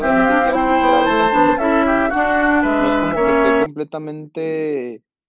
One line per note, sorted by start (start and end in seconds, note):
0.00 0.80 C4
0.00 0.28 C4
0.00 0.53 G4
0.00 0.24 E5
0.24 0.39 D4
0.24 0.51 F5
0.39 0.50 C4
0.50 1.29 E4
0.50 1.05 G5
0.56 1.59 C5
0.80 1.06 B3
1.05 1.32 A3
1.05 1.57 A5
1.30 1.56 B3
1.30 1.56 D4
1.56 2.09 C#4
1.56 2.11 E4
1.56 1.85 A4
1.56 2.10 E5
1.86 2.09 G4
2.09 3.16 D4
2.09 2.64 D4
2.09 2.62 F#4
2.09 2.62 F#5
2.62 3.14 G#3
2.62 3.14 B4
2.62 3.66 E5
3.14 3.66 A#3
3.14 3.66 C#4
3.14 3.66 C#5